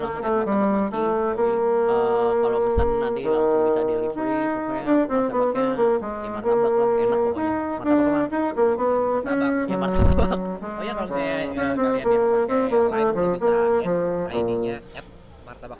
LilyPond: \new Staff \with { instrumentName = "bassoon" } { \time 4/4 \tempo 4 = 130 ais8 a8 g4 a4 ais4~ | ais2. dis4~ | dis4 dis'4. d'8 c'8 b8 | c'8 ais8 gis4 ais2 |
dis'4 d'4 dis'8 ais8 b4 | cis'4 fis2 gis4 | cis4 cis'8 c'8 ais4 c'8 ais8 | a8 f8 ais4 f4 ais,4 | }